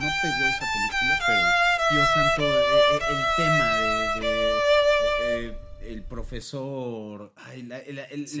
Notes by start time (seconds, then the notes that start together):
0.00 G5
0.60 A5
0.91 G5
1.19 F5
1.78 E5
2.39 D5
2.99 E5
4.22 D5